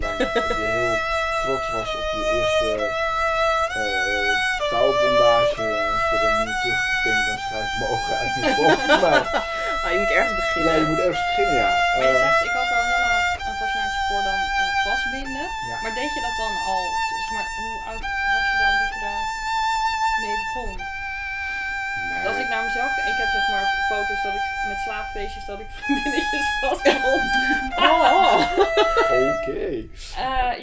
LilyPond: \new Staff \with { instrumentName = "violin" } { \time 4/4 \tempo 4 = 65 e''2 dis''4 e''4 | fis''4 d''4 e''4 fis''4 | g''2 e''2 | f''4 e''8 f''4 g''4.~ |
g''8 a''2. g''8~ | g''8 a''2 g''4.~ | g''1 | gis''4 g''4 f''4 e''4 | }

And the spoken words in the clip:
dan dat je heel trots was op je eerste eh, touwbondage. En als ik er nu aan terugdenk, dan schuif ik mijn ogen uit mijn kop. maar Ah, je moet ergens beginnen. ja, je moet ergens beginnen, ja. Maar je Eh, zegt, ik had al heel lang een- fascinatie voor dan eh, vastbinden. Ja. Maar deed je dat dan al, zeg maar, hoe oud was je dan dat je daar mee begon? nee. Als ik naar mezelf kijk, ik heb zeg maar foto's dat ik met slaapfeestjes dat ik vriendinnetjes vastbond. Oh. Oké. Eh,